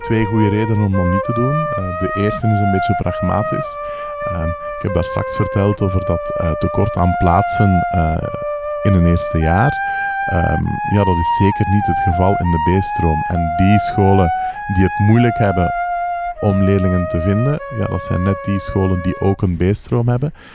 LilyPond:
\new Staff \with { instrumentName = "flute" } { \time 4/4 \tempo 4 = 99 ais'4. c''8 d''4 dis''4 | f''4 dis''4 d''2 | c''4. d''2 f''8~ | f''4. d''2 g''8~ |
g''4. gis''8 ais''4 gis''8 g''8 | f''8 ais''8 gis''4 f''4 fis''4 | gis''4 f''2 dis''4~ | dis''4 cis''2. | }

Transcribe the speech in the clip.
twee goede redenen om dat niet te doen. Eh, de eerste is een beetje pragmatisch. Ik heb daar straks verteld over dat eh, tekort aan plaatsen in een eerste jaar. Ehm, ja, dat is zeker niet het geval in de B-stroom. En die scholen die het moeilijk hebben om leerlingen te vinden, ja, dat zijn net die scholen die ook een B-stroom hebben.